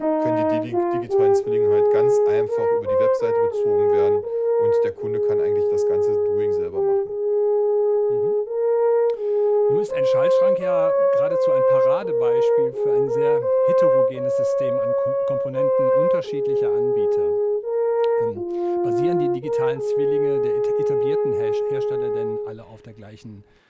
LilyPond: \new Staff \with { instrumentName = "horn" } { \time 4/4 \tempo 4 = 85 dis'4 f'8 g'8 gis'4. ais'8 | c''8 ais'8 gis'4 ais'4 gis'4~ | gis'4. g'8 gis'2 | ais'4 gis'4 c''4 cis''4 |
c''4 ais'4 gis'8 ais'8 c''4 | cis''2 c''4 gis'4~ | gis'4 ais'4 f'4. ais'8 | gis'1 | }